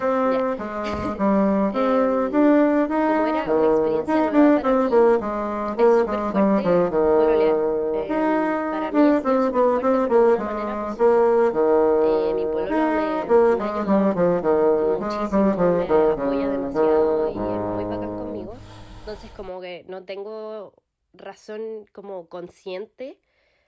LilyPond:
\new Staff \with { instrumentName = "bassoon" } { \time 4/4 \tempo 4 = 104 c'4 gis4 g4 c'4 | d'4 dis'4 dis4 dis'8 d'8 | c'8 ais8 gis4 ais8 gis8 g8 f8 | dis2 dis'4. d'8 |
c'8 b8 c'8 ais8 gis4 ais4 | dis2 dis'4 ais8 gis8 | g8 f8 dis4 gis8 g8 f8 dis8 | cis4 dis4 gis,2 | }